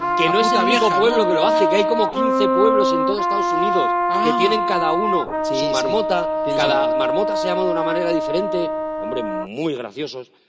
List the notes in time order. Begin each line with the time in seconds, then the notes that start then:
0.00 F4
1.06 D#4
2.13 C4
3.16 F4
5.29 D#4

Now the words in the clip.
Que no es el único vieja, pueblo ¿no? que lo hace, que hay como 15 pueblos en todo Estados Unidos Ah. que tienen cada uno Sí, su marmota, cada marmota. marmota. se llama de una manera diferente, hombre, muy graciosos